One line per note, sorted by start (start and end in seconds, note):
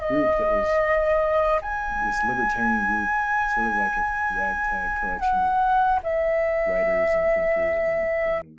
0.00 1.60 D#5
1.61 5.19 G#5
5.19 5.99 F#5
6.03 8.42 E5